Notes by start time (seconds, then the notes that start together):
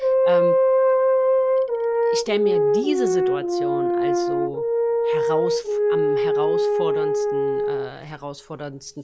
0.00 C5
1.68 A#4
2.26 G#4
2.83 F#4
3.39 F4
4.53 A#4
5.64 G#4